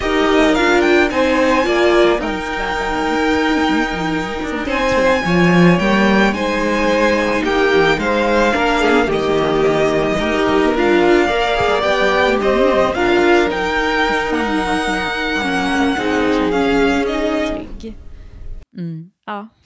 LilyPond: <<
  \new Staff \with { instrumentName = "violin" } { \time 4/4 \tempo 4 = 109 dis''4 f''8 g''8 gis''2 | g''1~ | g''8 gis''2 g''4 gis''8~ | gis''4. g''4 f''4.~ |
f''8 dis''2. f''8~ | f''4. g''4 dis''4 f''8~ | f''8 g''4. fis''2~ | fis''2 f''4 dis''4 | }
  \new Staff \with { instrumentName = "violin" } { \time 4/4 ais'2 c''4 d''4 | ais'1~ | ais'8 c''4 cis''2 c''8~ | c''4. g'4 c''4 ais'8 |
gis'8 g'2 ais'4.~ | ais'8 d''2 c''4 ais'8~ | ais'1~ | ais'4 gis'2. | }
  \new Staff \with { instrumentName = "viola" } { \time 4/4 g'4 f'4 dis'4 f'4 | dis'1~ | dis'4. f'4 ais4 dis'8~ | dis'2.~ dis'8 d'8~ |
d'8 ais2 g'4 f'8~ | f'8 ais'8 gis'8 g'2 f'8~ | f'8 dis'2.~ dis'8 | cis'4 dis'4 cis'4 dis'4 | }
  \new Staff \with { instrumentName = "cello" } { \time 4/4 dis'4 d'4 c'4 ais4 | dis'1 | d'8 c'4 f4 g4 gis8~ | gis4. ais4 gis4 ais8~ |
ais8 dis2 dis'4 d'8~ | d'8 ais4 b4 c'4 d'8~ | d'8 dis'2.~ dis'8 | ais4 c'4 cis'2 | }
>>